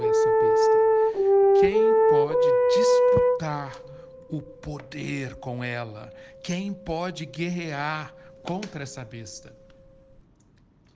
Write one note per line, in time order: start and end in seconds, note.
0.00 1.13 A4
1.15 1.71 G4
1.71 2.27 A4
2.29 3.41 B4
3.41 10.20 C5